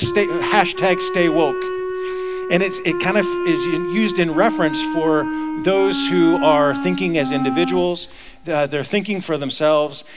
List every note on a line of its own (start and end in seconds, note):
0.00 0.71 F4
0.71 2.85 F#4
2.87 4.27 F4
4.27 5.70 D#4
5.70 7.13 C#4
7.14 7.85 C4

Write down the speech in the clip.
Stay, hashtag stay woke. And it's, it kind of is used in reference for those who are thinking as individuals. Uh, they're thinking for themselves.